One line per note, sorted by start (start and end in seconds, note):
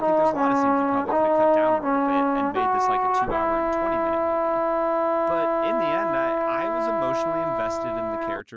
0.00 0.34 D#4
0.34 1.07 C#4
1.11 1.82 D#4
1.82 2.54 C#4
2.54 3.28 F#4
3.30 8.40 E4